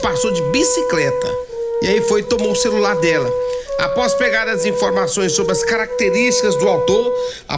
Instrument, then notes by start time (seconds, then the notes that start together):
horn
0.00 B4
1.49 A#4
2.23 B4
3.66 C#5
4.40 B4
5.16 A#4
5.87 B4